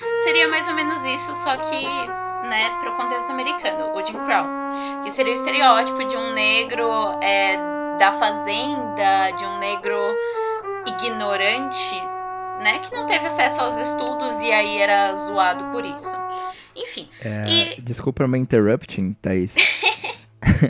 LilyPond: \new Staff \with { instrumentName = "trombone" } { \time 4/4 \tempo 4 = 116 ais'4 f'2 dis'8 f'8 | fis'4 f'2 dis'4 | cis'2 c'2~ | c'4 d'2.~ |
d'2 f'4 ais'4 | a'8 g'8 fis'2.~ | fis'4 d'2.~ | d'2 cis'4 fis'4 | }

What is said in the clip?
Seria mais ou menos isso, só que, né, pro contexto americano, o Jim Crow. Que seria o estereótipo de um negro é, da fazenda, de um negro ignorante, né, que não teve acesso aos estudos e aí era zoado por isso. Enfim, É, E- Desculpa me interrupting, Thaís.